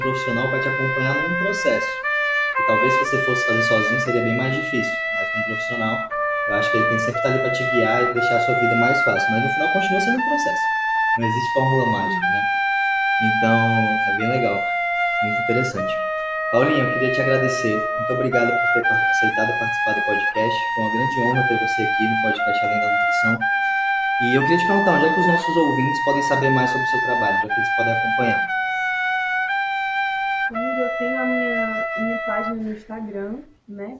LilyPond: \new Staff \with { instrumentName = "trumpet" } { \time 4/4 \tempo 4 = 59 c''2 d''8 c''8 d''4 | e''2 d''4 e''4 | f''4 g''4 a''4 ais''4 | g''2 f''4. dis''8~ |
dis''2 f''8 g''8 gis''4 | ais''4 g''4 f''4 g''4 | a''4 ais''4 a''4 g''4 | fis''4 g''4 e''2 | }